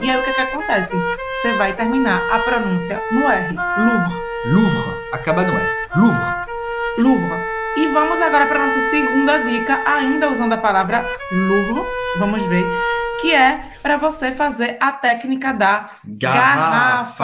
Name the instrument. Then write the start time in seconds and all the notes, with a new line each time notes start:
oboe
0.00 C5
0.58 G#4
0.89 A#4
1.17 C5
1.76 A#4
2.94 A4
3.55 F4
4.09 A#4
5.28 A4
5.90 F4
6.47 A#4
7.04 A4
10.88 B4
11.18 C#5
11.74 B4
12.35 A#4